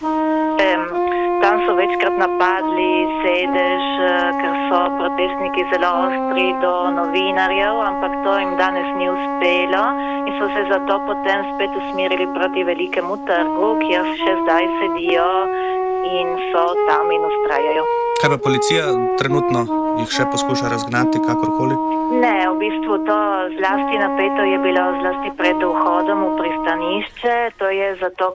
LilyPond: \new Staff \with { instrumentName = "saxophone" } { \time 4/4 \tempo 4 = 71 dis'4 f'2 dis'4 | cis'2. c'4 | cis'1~ | cis'2.~ cis'8. dis'16~ |
dis'8. e'4 fis'2 gis'16~ | gis'8. ais'4 gis'8 fis'8 f'8 dis'8 cis'16~ | cis'8. dis'2.~ dis'16 | cis'2 dis'2 | }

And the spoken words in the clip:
Um, tam so večkrat napadli sedež, ker so protestniki zelo ostri do novinarjev, ampak to jim danes ni uspelo in so se zato potem spet usmerili proti velikemu trgu, kjer še zdaj sedijo in so tam in ustrajajo. Kaj pa policija trenutno? Jih še poskuša razgnati, kakorkoli? Ne, v bistvu to zlasti napeto je bilo zlasti pred vhodom v pristanišče. To je zato,